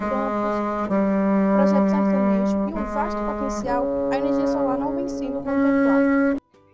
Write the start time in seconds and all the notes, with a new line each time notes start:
0.00 G#3
0.88 G3
2.74 G#3
3.63 C#3
5.44 C#4